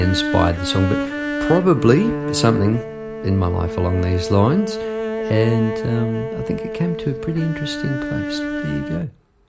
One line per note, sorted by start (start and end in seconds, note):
0.00 0.53 D4
0.56 1.08 C#4
1.08 1.63 D4
1.64 2.72 D3
2.72 7.36 A3
7.37 9.00 D4